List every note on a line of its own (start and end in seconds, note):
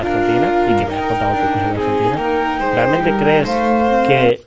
0.00 0.86 D4
0.00 0.84 F4
0.00 1.74 A#4
0.00 0.88 F5
0.84 3.84 D#4
0.84 1.31 D#4
0.84 1.75 G5
1.32 1.74 D4
1.75 2.16 C4
1.75 2.17 G#4
1.75 2.16 G#5
2.16 2.59 A#3
2.16 2.59 A#4
2.16 3.44 G5
2.59 3.00 G#3
2.59 3.02 C5
3.00 3.43 G3
3.00 3.43 A#4
3.43 4.30 A3
3.43 4.29 C5
3.43 4.31 F5
3.87 4.30 C4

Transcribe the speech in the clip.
Argentina y que me has contado tus cosas de Argentina, ¿realmente crees que